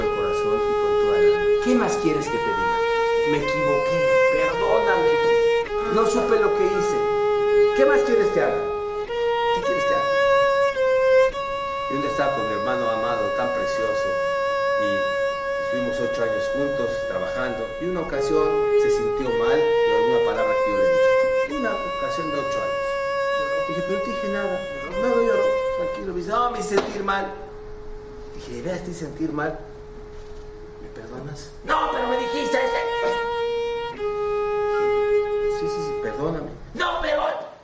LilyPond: \new Staff \with { instrumentName = "violin" } { \time 4/4 \tempo 4 = 53 gis'2 ais'4 c''4 | ais'4 gis'2. | ais'8 cis''4 c''8 cis''2~ | cis''1 |
gis'4 ais'4 c''4 cis''4~ | cis''2 c''4 gis'4~ | gis'1 | ais'2 gis'2 | }